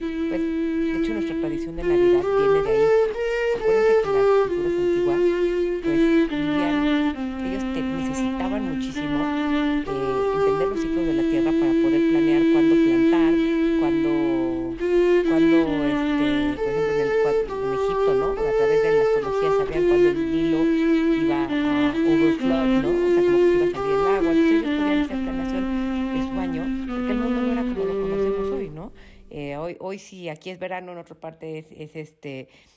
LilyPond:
\new Staff \with { instrumentName = "viola" } { \time 4/4 \tempo 4 = 67 e'2 f'8 g'8 a'8 ais'8 | a'8 g'8 f'4. e'8 d'4 | c'2 d'4 g'4 | e'1~ |
e'8 f'8 e'8 d'4 a'4 g'8~ | g'8 a'4 g'8 f'8 e'4. | d'8 e'8 c'8 f'4 g'8 e'8 d'8 | c'2 b4 g4 | }